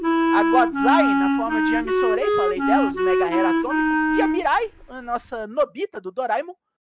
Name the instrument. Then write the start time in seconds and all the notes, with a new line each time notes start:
clarinet
0.00 E4
0.71 C#4
1.46 D#4
1.84 F#4
2.18 G#4
2.55 C#4
2.94 F#4
3.28 E4
3.66 D#4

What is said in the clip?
a Godzai na forma de Yami Sourei, falei dela, os Mega Hair Atômico, e a Mirai, a nossa Nobita do Doraemon,